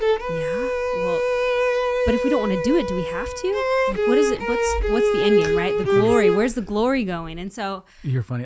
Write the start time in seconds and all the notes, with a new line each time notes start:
0.00 A4
0.20 B4
3.52 C5
3.95 G#4
4.39 A#4
4.82 G#4
5.85 G4
6.06 G#4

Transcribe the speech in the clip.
Yeah. Well but if we don't want to do it do we have to? Like what is it what's what's the end game right? The glory where's the glory going? And so You're funny.